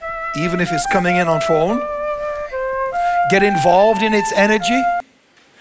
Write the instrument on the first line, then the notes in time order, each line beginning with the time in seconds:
flute
0.00 E5
0.65 F5
0.83 G5
1.05 F5
1.24 E5
1.66 D5
2.51 C5
2.91 F5
3.33 G5
3.77 A5
4.59 F5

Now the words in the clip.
even if it's coming in on phone, get involved in its energy,